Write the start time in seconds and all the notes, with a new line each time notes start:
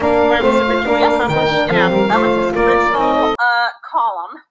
0.00 A#3 D4 A#4 F5
0.41 A3 C4 C5
0.67 F4
0.85 A#3 D4 A#4
1.28 D#3 D#4 G5
1.49 D4
1.68 F3 C4 A4 F5
1.89 G3 A#4
2.09 A3 F4 C5
2.53 A#3 A#4 D5
2.94 C4 D#4 D#5
3.17 A4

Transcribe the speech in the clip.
where it was originally Yes. published? Yep. Yeah, that was his original uh, column,